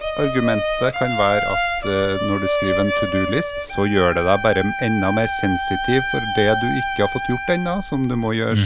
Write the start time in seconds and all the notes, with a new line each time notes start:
0.00 D#5
0.93 F5
1.82 D5
3.68 G5